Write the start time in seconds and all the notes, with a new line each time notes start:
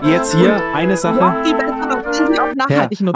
0.00 A3 C4 E4 C5
0.27 D4 A4
0.51 E3 E4 B4
0.77 G#4
1.00 A3 C4 E4 A4
1.78 F#4
2.02 A#3 D4 F4 D5
2.29 D#4 G4